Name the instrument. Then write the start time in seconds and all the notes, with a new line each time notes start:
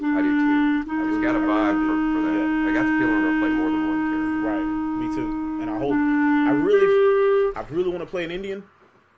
clarinet
0.00 D4
0.85 D#4
5.86 D4
6.70 G4